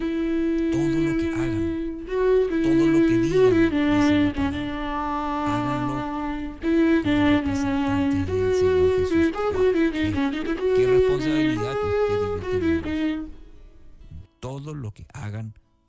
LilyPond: \new Staff \with { instrumentName = "viola" } { \time 4/4 \tempo 4 = 145 e'1~ | e'4 fis'4 e'2 | fis'8 e'8 d'4. cis'8 d'4~ | d'1 |
e'4 d'4 cis'2 | fis'2 e'8 gis'8 fis'8 e'8 | dis'8 cis'8 dis'16 e'16 fis'4. dis'4 | gis'2 fis'8 e'8 dis'4 | }